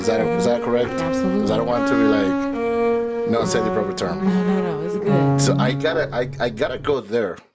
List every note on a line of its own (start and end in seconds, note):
0.00 0.85 A#3
0.86 1.71 C4
1.71 2.53 C#4
2.53 3.37 A#3
3.42 4.26 F#3
4.26 5.07 G#3
5.07 5.92 C#3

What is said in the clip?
Is that a, is that correct? Mm-hmm. Absolutely. Because I don't want to be like not say the proper term. No, no, no. It's good. So I gotta I, I gotta go there.